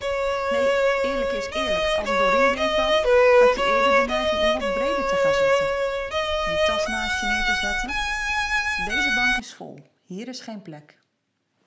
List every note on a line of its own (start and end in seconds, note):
0.01 1.51 C#5
1.51 2.02 D#5
2.05 2.56 C#5
2.57 3.04 D#5
3.04 3.55 B4
3.56 4.07 C#5
4.08 4.59 D#5
4.59 6.10 C#5
6.10 6.86 D#5
6.86 7.87 F#5
7.88 8.89 G#5
8.89 9.40 F#5